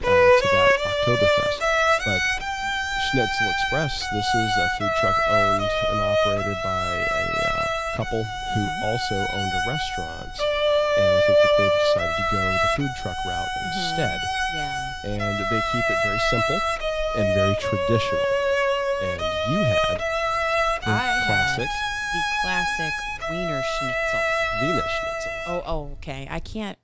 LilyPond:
\new Staff \with { instrumentName = "violin" } { \time 4/4 \tempo 4 = 75 b'8 cis''8 d''4 e''8 fis''8 g''4~ | g''4 fis''4 e''4 dis''4 | e''2 fis''2~ | fis''4 d''2 e''4 |
fis''2. e''4~ | e''4 dis''4 cis''2 | dis''4 e''4 fis''4 gis''4~ | gis''4 e''2. | }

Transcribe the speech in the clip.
uh, to that Oktoberfest. But Schnitzel Express, this is a food truck owned and operated by a uh, couple who Mhm. also owned a restaurant. And I think that they've decided to go the food truck route Mm-hmm. instead. Yeah. And they keep it very simple and very traditional. And you had the I classic had the classic Wiener Schnitzel. Wiener Schnitzel. Oh, oh, okay. I can't.